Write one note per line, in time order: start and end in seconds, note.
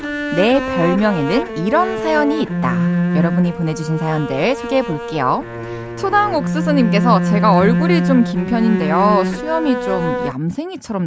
0.00 0.49 D4
0.51 0.99 C4
0.99 1.46 A#3
1.46 2.45 A3
2.48 3.44 F3
3.44 5.41 A#3
5.41 6.38 A#2
6.38 8.34 F3
8.34 9.33 F#3
9.34 10.32 B3